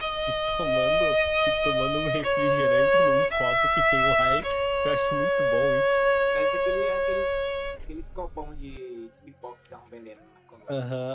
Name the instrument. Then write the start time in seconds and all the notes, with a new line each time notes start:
violin
0.00 D#5
2.23 C#5
3.30 E5
4.43 C#5